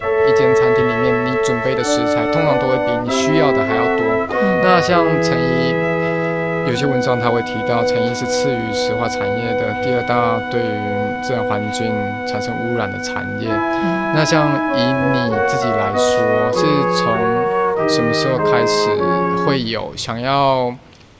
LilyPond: <<
  \new Staff \with { instrumentName = "trumpet" } { \time 4/4 \tempo 4 = 98 e''2. fis''4~ | fis''4 e''2 dis''4 | e''2. fis''4~ | fis''1~ |
fis''1~ | fis''2 gis''2~ | gis''4 fis''8 e''8 dis''4 cis''4~ | cis''4 dis''4 c''4 cis''4 | }
  \new Staff \with { instrumentName = "horn" } { \time 4/4 cis''2. d''4~ | d''4 g'4 a'4 b'4~ | b'1~ | b'1~ |
b'1~ | b'1 | cis''2 b'2 | ais'2 gis'2 | }
  \new Staff \with { instrumentName = "trombone" } { \time 4/4 a'1 | d'4 e'4 fis'8 e'8 fis'4 | gis'2. dis'4~ | dis'1~ |
dis'1~ | dis'2 e'2~ | e'4 fis'2 gis'4 | fis'4 g'4 dis'4 cis'4 | }
  \new Staff \with { instrumentName = "tuba" } { \time 4/4 a2. d'4 | b4 c'2 b4 | e2. b4~ | b1~ |
b1~ | b2 e'4~ e'16 dis'8. | cis'8 b8 ais4 b4 f4 | fis4 dis4 gis4 f4 | }
>>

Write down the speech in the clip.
一间餐厅里面你准备的食材通常都会比你需要的还要多。嗯。那像陈怡，有些文章他会提到，成衣是次于石化产业的第二大对于自然环境产生污染的产业。嗯。那像以你自己来说，是从什么时候开始会有想要